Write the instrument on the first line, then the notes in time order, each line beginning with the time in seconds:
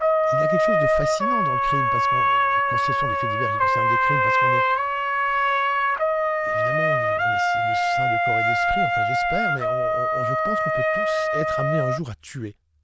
trumpet
0.00 D#5
1.19 C#5
3.59 C5
4.76 C#5
5.99 D#5
7.18 F5
9.60 D#5